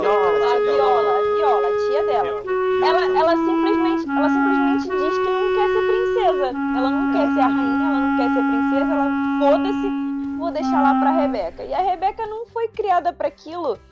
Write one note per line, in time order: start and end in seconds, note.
0.00 2.43 G#4
2.44 3.25 F#4
3.25 4.04 E4
4.04 4.85 C#4
4.86 6.49 F#4
6.49 10.54 C#4
10.57 11.38 C4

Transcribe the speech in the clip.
Viola. a. Viola, a Viola, a tia dela. Viola. Viola Ela, ela simplesmente, ela simplesmente diz que não quer ser princesa. Ela não quer ser a rainha, ela não quer ser princesa, ela foda-se, vou deixar lá pra Rebeca. E a Rebeca não foi criada pra aquilo.